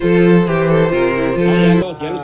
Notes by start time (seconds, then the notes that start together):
0.00 F3 F4 A4 C5
0.46 E3 G4
0.69 A4
0.89 C3 F4 A#4
1.16 E4
1.33 F3 F4 A4
1.64 E4